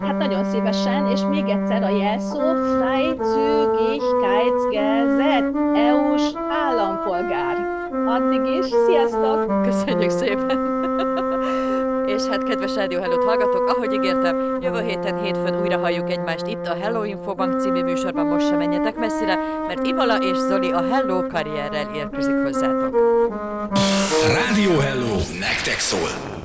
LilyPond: \new Staff \with { instrumentName = "bassoon" } { \time 4/4 \tempo 4 = 76 g2. c'4 | a4 b4 cis'4 d'4 | e'4 f'4 c'4 ais8 a8 | g8 f8 c'2.~ |
c'8 b4 c'4 f4.~ | f2 c'4 d'4 | dis'4 c'2 gis4 | cis'8 c'8 ais8 gis8 g8 dis8 gis4 | }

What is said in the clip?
Hát nagyon szívesen, és még egyszer a jelszó Freizügigkeitsgesetz, EU-s állampolgár addig is. Sziasztok! Köszönjük szépen! és hát kedves Rádió Hellót hallgatók, ahogy ígértem, jövő héten hétfőn újra halljuk egymást itt a Hello Infobank című műsorban, most sem menjetek messzire, mert Imola és Zoli a Hello karrierrel érkezik hozzátok. Rádió Hello! Nektek szól!